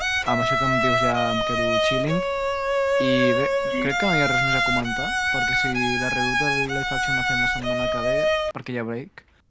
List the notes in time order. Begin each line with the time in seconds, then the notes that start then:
0.00 F#5
0.26 E5
1.14 D#5
2.08 C#5
3.89 F5
4.84 F#5
5.74 G#5
6.68 F#5
7.63 D#5